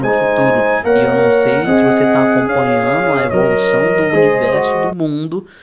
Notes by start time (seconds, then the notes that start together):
0.00 G#3 D#4 C5 G#5
0.84 A#3 A#4 C#5 F#5
1.64 C4 G#4 D#5
2.46 C#4 C#5 F5
3.29 F#3 A#4 D#5
4.11 G#3 G#4 C5
4.54 F#4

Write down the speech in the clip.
no futuro. E eu não sei se você está acompanhando a evolução do universo, do mundo.